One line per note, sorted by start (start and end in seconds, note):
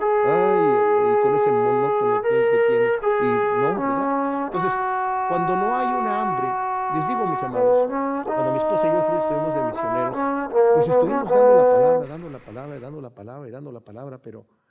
0.00 2.23 G#4
2.23 2.98 A#4
3.02 3.76 G#4
3.76 4.51 C#4
4.52 7.52 F#4
7.52 7.88 B3
7.88 8.26 C#4
8.28 9.74 D#4
9.74 10.11 E4
10.12 10.50 C#4
10.50 10.86 A#3
10.86 11.05 B3
11.05 11.24 C#4
11.28 12.03 B3